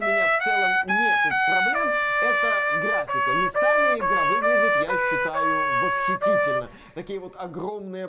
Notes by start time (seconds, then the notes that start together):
0.00 E5
0.40 F#5
0.87 G#5
1.30 F#5
1.74 D5
3.08 C#5
3.54 D5
4.00 C#5
4.42 D5
4.88 B4
5.34 C#5
6.21 D5